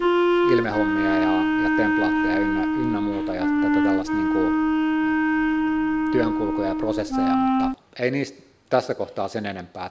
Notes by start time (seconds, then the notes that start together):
0.00 F4
0.68 D#4
3.37 D4
4.03 D#4
7.07 C4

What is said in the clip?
ilmehommia ja, ja templaatteja ynnä, ynnä muuta ja tätä tällaista niin kuin työnkulkuja ja prosesseja, mutta ei niistä tässä kohtaa sen enempää.